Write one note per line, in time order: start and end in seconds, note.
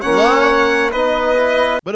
0.00 0.93 A#3
0.00 0.91 C#4
0.00 0.90 C#5
0.00 0.90 F#5
0.91 1.79 B3
0.91 1.36 D#4
0.91 1.79 B4
0.91 1.79 D#5
1.36 1.79 E4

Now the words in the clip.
love, but